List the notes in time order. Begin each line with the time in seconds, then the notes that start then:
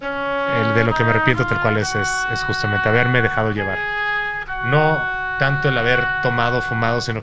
0.01 C#4
0.89 D#4
1.33 F4
1.80 F#4
3.56 G#4
4.47 F#4